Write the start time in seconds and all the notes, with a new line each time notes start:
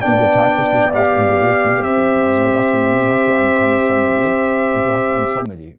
0.00 B3 D4 D5 G5
0.93 G4 F5
1.82 C4 C5 E5